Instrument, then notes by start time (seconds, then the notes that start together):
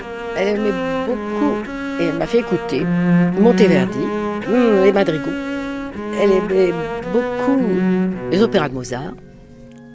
cello
0.00 A#3
0.56 C4
1.10 G#3
1.65 C#4
2.23 A#3
2.80 F3
3.33 F#3
3.86 G#3
4.45 C4
4.95 C#4
5.95 G#3
6.50 A#3
7.03 B3
7.58 F#3
8.14 B2